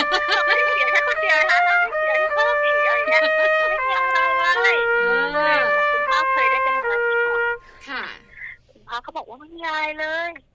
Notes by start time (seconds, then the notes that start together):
0.00 D5
1.15 D#5
1.48 F5
1.91 D#5
2.29 D5
3.04 D#5
3.78 C5
4.55 A#4
5.33 D5
6.07 C5
6.83 A#4